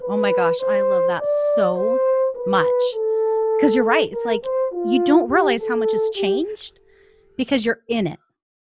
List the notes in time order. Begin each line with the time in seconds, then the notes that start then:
0.00 B4
0.58 C5
1.19 D5
1.75 C5
2.34 B4
2.92 A4
4.12 A#4
4.43 C5
4.71 F4
5.29 G4
5.59 A4
6.15 G4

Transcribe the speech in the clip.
Oh my gosh. I love that so much. Because you're right. It's like you don't realize how much has changed because you're in it.